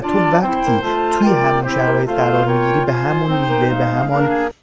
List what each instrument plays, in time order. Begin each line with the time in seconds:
0.00 bassoon D4, clarinet F4, oboe D5, flute A5
0.41 bassoon C4, clarinet E4, oboe C5, flute G5
0.65 bassoon A#3
0.81 bassoon A3, clarinet F4, flute A5
1.22 bassoon A#3, oboe D5, flute G5
1.62 bassoon C4, clarinet E4, oboe G4, flute C5
1.84 bassoon A#3
2.04 bassoon A3, clarinet F4, oboe C5, flute F5
2.44 bassoon A#3, oboe C#5, flute G5
2.86 bassoon F4, oboe C5, flute G#5
3.26 bassoon C4, clarinet D#4, flute G5
3.47 bassoon A#3
3.70 bassoon G#3, flute F5
4.08 bassoon A#3, clarinet D4, oboe A#4
4.29 oboe G#4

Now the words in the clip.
تو وقتی توی همون شرایط قرار می‌گیری به همون میوه به همون